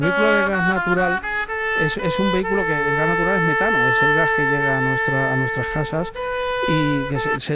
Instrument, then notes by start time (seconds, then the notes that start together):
oboe
0.00 C#4
0.52 F#4
0.75 F4
0.96 F#4
1.22 G#4
1.48 A4
1.98 B4
2.43 A4
6.15 B4
7.14 A4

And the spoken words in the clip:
vehículo de gas natural es, es un vehículo que el gas natural es metano, es el gas que llega a, nuestra, a nuestras casas y que se, se